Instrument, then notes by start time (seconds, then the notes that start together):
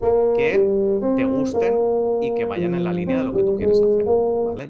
tuba
0.01 A#3
0.52 G3
1.01 C4
1.53 A#3
2.55 F3
3.06 C4
3.33 G3
3.60 G#3
4.06 A#3